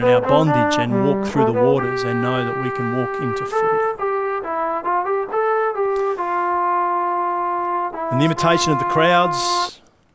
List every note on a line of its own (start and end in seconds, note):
0.00 0.22 B3
0.24 0.46 C4
0.46 0.88 D4
0.88 1.33 G3
1.34 1.53 A3
1.53 1.75 B3
1.78 3.51 G4
3.51 3.95 A4
3.98 4.42 G4
4.43 4.84 E4
4.84 5.05 F4
5.05 5.27 G4
5.32 5.75 A4
5.75 6.17 G4
6.17 7.92 F4
7.92 8.36 E4
8.36 9.69 F4